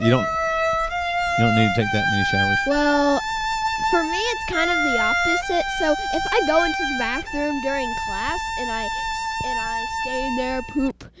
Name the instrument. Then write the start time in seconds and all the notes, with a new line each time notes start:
violin
0.00 E5
0.90 F5
1.80 G5
2.70 A5
4.52 F5
5.42 G5
7.26 A5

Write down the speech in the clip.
You don't. You don't need to take that many showers. Well, for me it's kind of the opposite. So if i go into the bathroom during class and i and i stay in there poop